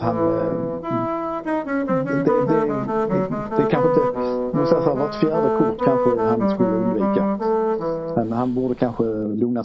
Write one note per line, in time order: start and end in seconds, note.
0.00 0.81 E3
0.81 1.43 E4
1.44 1.65 D#4
1.65 1.85 C#4
1.86 2.04 C4
2.04 2.25 C#4
2.26 2.45 B3
2.45 2.66 A3
2.67 2.86 G#3
2.86 3.07 A3
3.08 3.29 F#3
3.30 3.49 G#3
3.49 3.69 A3
3.72 4.12 B3
4.12 4.52 B2
4.52 4.93 E3
4.94 5.31 G#3
5.31 5.72 A3
5.78 6.16 B3
6.16 6.36 A3
6.39 6.57 G3
6.57 6.98 F#3
6.98 7.38 G3
7.38 7.78 A3
7.78 8.19 E3